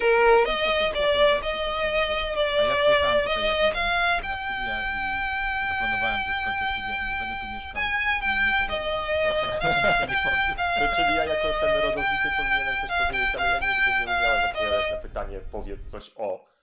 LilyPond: \new Staff \with { instrumentName = "violin" } { \time 4/4 \tempo 4 = 128 ais'4 dis''4 d''4 dis''4~ | dis''4 d''2 dis''4 | f''4 g''2.~ | g''1~ |
g''8 gis''4 g''4 dis''4.~ | dis''8 f''4 g''4 f''4. | dis''4. g''2 f''8 | g''8 f''8 g''4 f''4 dis''4 | }